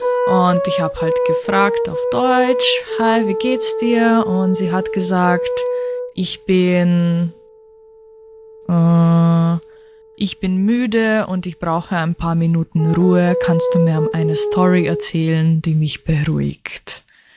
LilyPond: \new Staff \with { instrumentName = "horn" } { \time 4/4 \tempo 4 = 127 b'4 cis''4 b'4 ais'4 | b'2 a'2~ | a'2. b'4~ | b'4 a'2.~ |
a'1~ | a'1~ | a'2. gis'8 a'8 | b'4. a'8 gis'2 | }